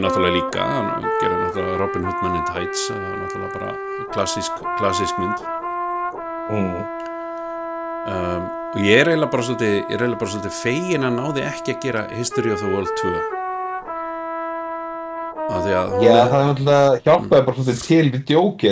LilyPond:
\new Staff \with { instrumentName = "trombone" } { \time 4/4 \tempo 4 = 117 c'4 e'4 a'4 g'4 | f'4 g'2. | e'4 f'4. e'8 f'4 | e'1~ |
e'1~ | e'1 | gis'4 a'4 fis'4 e'4~ | e'2 dis'4 b4 | }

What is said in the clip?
náttúrulega líka hann gera náttúrulega Robin Hood Men in Tights náttúrulega bara klassísk, klassísk mynd. Mm. Um, og ég er eiginlega bara svolítið ég er eiginlega bara svolítið fegin að náði ekki að gera History of the World 2 að því að hún Já, er- það er náttúrulega hjálpaði bara svolítið til við djókið,